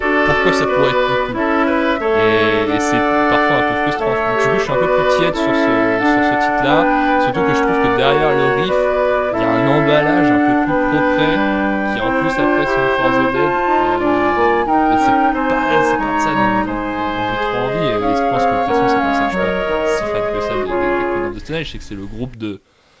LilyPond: <<
  \new Staff \with { instrumentName = "flute" } { \time 4/4 \tempo 4 = 90 d''2 e''2 | fis''2 e''4 d''4 | e''4 fis''4 g''4 fis''4~ | fis''4 d''4 e''4 fis''4 |
g''1 | a''4 gis''4 g''4 gis''4 | ais''4 gis''4. dis''8 f''4 | fis''8 f''8 dis''2 cis''4 | }
  \new Staff \with { instrumentName = "oboe" } { \time 4/4 a'4 b'4 a'8 b'8 cis''4 | d''2 cis''4 b'4 | a'2 b'4 cis''8 d''8 | cis''4 b'4 a'2 |
b'2 c''2~ | c''4 d''4 ais'4 c''4 | cis''4 c''2 cis''4~ | cis''2~ cis''8 c''8 gis'4 | }
  \new Staff \with { instrumentName = "clarinet" } { \time 4/4 fis'2 e'4 a'4~ | a'2~ a'8 g'8 fis'4 | e'4 d'2 cis'4 | fis'2 e'4 d'4~ |
d'2 e'8 f'8 g'8 e'8 | f'2 dis'2~ | dis'2 gis'2 | cis'4 ais'4 gis'8. fis'16 f'4 | }
  \new Staff \with { instrumentName = "bassoon" } { \time 4/4 d'8 cis'8 b4 cis'4 a4 | d'2 a4 b4 | cis'4 d'4 b4 ais4~ | ais4 b4 cis'4 d'4 |
b4 g4 c'8 d'8 e'8 c'8 | f'8 dis'8 d'8 ais8 dis'8 cis'8 c'8 ais8 | gis8 g8 gis2 cis'8 c'8 | ais8 gis8 fis8 dis8 gis4 cis4 | }
>>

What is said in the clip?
pourquoi ça pourrait être plus cool. Et, c'est parfois un peu frustrant. Du coup, je suis un peu plus tiède sur ce, titre-là. Surtout que je trouve que derrière le riff, il y a un emballage un peu plus propre qui, en plus, après son For the Dead, euh, c'est pas, c'est pas de ça dont, j'ai trop envie. Et, je pense que de toute façon, c'est pour ça que je suis pas si fan que ça des, Queen of the Stone Age. C'est que c'est le groupe de,